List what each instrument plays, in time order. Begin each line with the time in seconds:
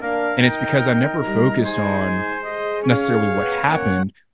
0.00 double bass A#3, horn D4, trumpet A#4, clarinet F5
0.39 double bass D#4, horn D#4, clarinet G5
1.21 double bass G3, clarinet A#5
1.63 double bass G#3, trumpet C5, clarinet G#5
2.42 horn G#4, clarinet D#5
2.82 double bass C#4, trumpet C#5, clarinet F5
3.38 double bass B3
3.64 double bass A#3, horn C#4, clarinet F#5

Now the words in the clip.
and it's because i never focused on necessarily what happened